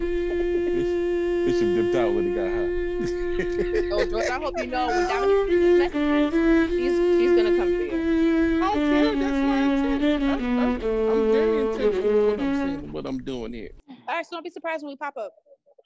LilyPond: \new Staff \with { instrumentName = "viola" } { \time 4/4 \tempo 4 = 150 f'1~ | f'1~ | f'2.~ f'8. dis'16~ | dis'16 f'8 g'4 f'4 d'4 e'16~ |
e'8. f'2. e'16~ | e'4.~ e'16 d'4 cis'4~ cis'16~ | cis'4 d'8 cis'8 b4 a4~ | a4. gis16 fis16 gis4 cis'4 | }